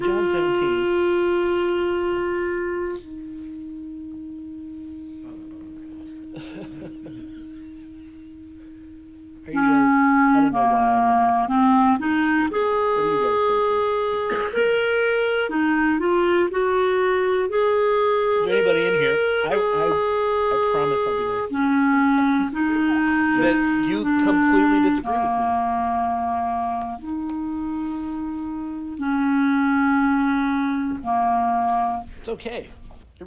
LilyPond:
\new Staff \with { instrumentName = "clarinet" } { \time 4/4 \tempo 4 = 60 f'2. dis'4~ | dis'1~ | dis'4. cis'4 ais4 c'8 | dis'8 gis'2 ais'4 dis'8 |
f'8 fis'4 gis'4 ais'4 gis'8~ | gis'4. cis'4 dis'4. | d'4 ais2 dis'4~ | dis'4 cis'2 ais4 | }